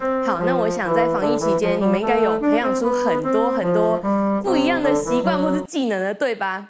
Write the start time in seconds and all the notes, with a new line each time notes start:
0.00 C4
0.38 F3
0.84 E3
1.20 D3
1.39 E3
1.62 F3
1.79 G3
2.01 A3
2.40 D4
2.62 C4
2.82 B3
3.22 C4
3.61 F3
4.02 G3
4.44 C3
4.82 D3
5.05 E3
5.23 F#3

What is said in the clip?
好，那我想在防疫期间，你们应该有培养出很多很多不一样的习惯或是技能的，对吧？